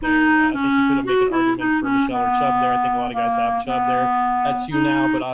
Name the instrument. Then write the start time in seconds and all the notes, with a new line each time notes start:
clarinet
0.01 D#4
0.52 C#4
1.05 F#4
1.30 E4
1.58 D#4
1.82 C#4
2.10 B3
3.12 A#3
3.65 B3
4.68 D#4